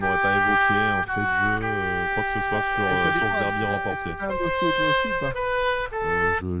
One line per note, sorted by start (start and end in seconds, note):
0.00 1.07 G4
1.07 1.60 F#4
1.60 4.28 G4
4.28 5.34 C5
5.34 5.88 B4
5.91 6.41 A4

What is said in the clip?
n'aurait pas évoqué, un fait de jeu, euh, quoi que ce soit bah, sur, euh, sur ce derby remporté. Tu as un dossier toi aussi ou pas? Euh, je,